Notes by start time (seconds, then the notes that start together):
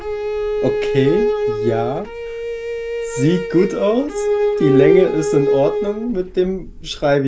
0.00 G#4
2.04 A#4
4.09 G#4
4.59 G4
5.07 G#4